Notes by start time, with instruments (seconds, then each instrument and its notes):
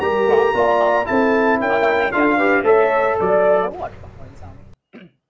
0.00 tuba G3, trombone G4, horn A#4, trumpet A#5
0.26 tuba A3
0.53 tuba A#3, trombone F4, horn D5
1.04 tuba C4, trombone E4, horn A4, trumpet A5
1.59 tuba C#4, horn A#4, trumpet G5
2.11 tuba D4, trombone F4, horn A4, trumpet F5
2.37 trombone G4, horn B4
2.63 tuba A3, trombone A4, horn C#5, trumpet E5
3.20 tuba F#3, trumpet D5, horn D5